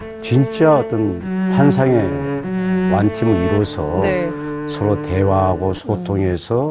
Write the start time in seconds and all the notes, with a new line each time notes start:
0.00 A3
1.21 F#3
1.83 C#3
2.43 F#3
3.01 A3
3.63 D3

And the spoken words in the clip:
진짜 어떤 환상의 완팀을 이뤄서 네. 서로 대화하고 소통해서